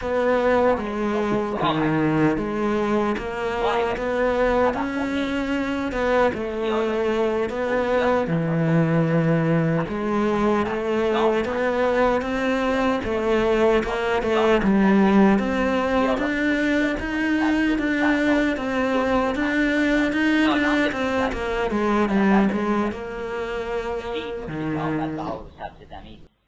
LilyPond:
\new Staff \with { instrumentName = "cello" } { \time 4/4 \tempo 4 = 76 b4 gis4 dis4 gis4 | ais4 b4 cis'4. b8 | a4. b4 e4.~ | e8 gis4 a4 b4 c'8~ |
c'8 a4 ais8 a8 g4 c'8~ | c'8 d'4 dis'4 d'4 c'8~ | c'8 d'4 dis'8 d'8 c'8 ais8 gis8 | g8 gis8 ais2 dis4 | }